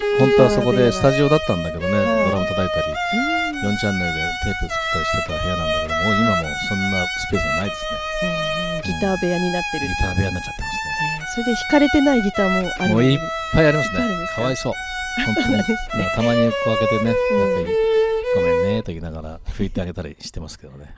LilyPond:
\new Staff \with { instrumentName = "violin" } { \time 4/4 \tempo 4 = 102 gis'4 dis''2 cis''4 | dis''4 f''4 fis''2 | e''4 dis''4 e''4 fis''4~ | fis''8 e''8 dis''2 gis''4~ |
gis''2 a''4 fis''4~ | fis''4 e''8 fis''16 g''16 e''2~ | e''4 fis''2 e''8 d''8 | cis''4 b'4 a'4 b'4 | }